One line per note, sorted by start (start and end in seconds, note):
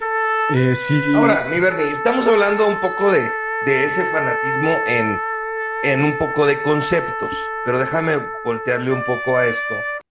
0.00 0.55 A4
0.55 1.66 B4
1.68 8.89 A4
8.89 10.01 D5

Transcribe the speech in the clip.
Eh. Ahora, mi Bernie, estamos hablando un poco de de ese fanatismo en, en un poco de conceptos, pero déjame voltearle un poco a esto